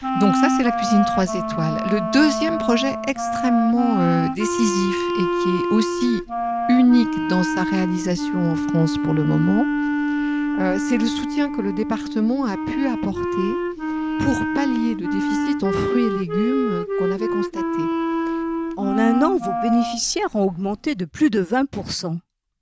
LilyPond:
\new Staff \with { instrumentName = "clarinet" } { \time 4/4 \tempo 4 = 96 c'4 ais4 a2~ | a4 ais4 c'4 f'4~ | f'2 ais4 dis'4~ | dis'4 d'2.~ |
d'1 | dis'4 f'4 dis'2 | d'4 g'4 gis'4 g'8 f'8 | e'2 c'4 ais4 | }